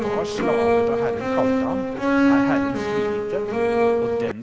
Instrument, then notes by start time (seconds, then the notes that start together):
double bass
0.00 G#3
0.41 A#3
1.19 C4
1.97 C#4
2.74 G#3
3.52 A#3